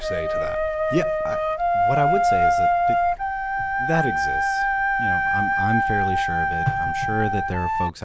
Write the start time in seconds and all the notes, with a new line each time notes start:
0.00 D#5
1.57 F5
3.18 G5
7.51 A5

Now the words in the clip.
say to that? Yeah, I, what I would say is that it, that exists. You know, I'm I'm fairly sure of it. I'm sure that there are folks